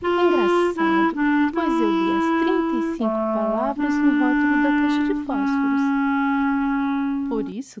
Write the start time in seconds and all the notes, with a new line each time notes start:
0.02 F4
0.74 E4
1.13 D4
1.52 E4
2.98 A3
3.75 D4
5.25 C#4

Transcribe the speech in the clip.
Engraçado, pois eu li as trinta e cinco palavras no rótulo da caixa de fósforos. Por isso